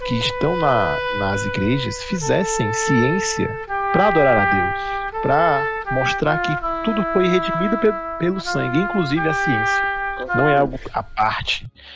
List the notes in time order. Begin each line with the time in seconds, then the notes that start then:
0.00 B4
2.21 A4
3.67 G4
5.12 A4
5.85 G4
6.24 F4
6.61 E4
8.43 F4
9.15 G4
10.27 F4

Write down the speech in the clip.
que estão na, nas igrejas fizessem ciência para adorar a Deus, para mostrar que tudo foi redimido pe pelo sangue, inclusive a ciência. Não é algo à parte,